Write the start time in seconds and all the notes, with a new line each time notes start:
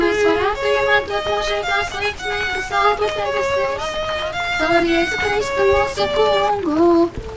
0.00 G#4
0.54 C#5
1.09 D#5
1.62 F5
1.91 F#5
2.00 G#5
2.18 F#5
2.70 F5
3.01 D#5
3.24 C#5
3.78 D#5
4.32 F5
4.86 F#5
5.40 C#5
5.96 D5